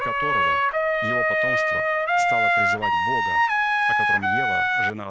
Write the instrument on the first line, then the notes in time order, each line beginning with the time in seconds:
trumpet
0.00 C#5
0.72 D#5
2.06 F5
2.81 A#5
3.49 G#5
4.21 F#5